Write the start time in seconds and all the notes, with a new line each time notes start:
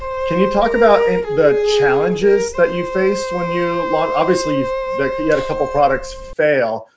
0.00 C5
0.61 A#4
1.24 G#4
2.21 A#4
2.53 C5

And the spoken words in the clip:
can you talk about the challenges that you faced when you launched obviously you've that you had a couple products fail.